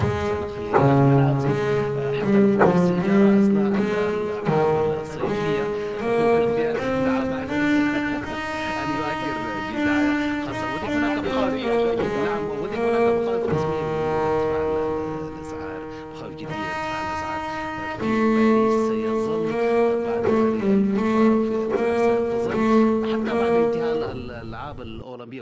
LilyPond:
\new Staff \with { instrumentName = "double bass" } { \time 4/4 \tempo 4 = 80 gis4 cis4 gis4 g8 f8 | g4 gis4 dis4 gis4 | ais4 c'4 d'4 dis'4~ | dis'4 d'4 dis'8 d'8 c'8 ais8 |
gis4 ais4 dis2~ | dis2 dis'2 | a2 ais4 a8 g8 | a4 ais4 a4 ais4 | }